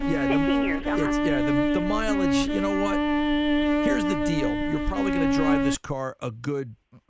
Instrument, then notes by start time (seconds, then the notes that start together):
viola
0.00 C#4
0.84 D4
2.06 C#4
2.47 D4
4.94 C#4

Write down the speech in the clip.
yeah, the- 15 years. Uh-huh. It's yeah, the the mileage. You know what? Here's the deal. You're probably going to drive this car a good